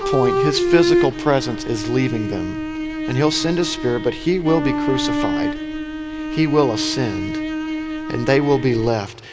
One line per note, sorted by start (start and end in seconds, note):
0.00 0.55 G4
0.55 1.10 F4
1.11 4.44 D#4
4.44 5.54 D4
5.54 8.87 D#4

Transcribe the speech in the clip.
point, his physical presence is leaving them. And he'll send his spirit, but he will be crucified. He will ascend and they will be left.